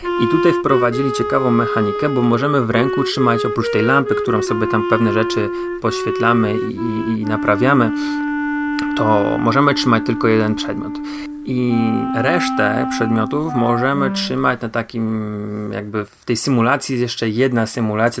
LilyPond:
\new Staff \with { instrumentName = "clarinet" } { \time 4/4 \tempo 4 = 134 f'4. fis'8 gis'2~ | gis'2 fis'4 gis'4 | ais'4 gis'8 fis'8 f'2~ | f'4 fis'2 e'4 |
d'1~ | d'1~ | d'2 c'2~ | c'2 b4 g4 | }